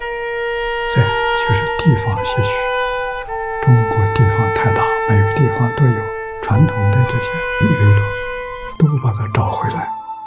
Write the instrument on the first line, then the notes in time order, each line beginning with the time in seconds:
oboe
0.00 A#4
2.16 B4
3.27 A4
6.53 B4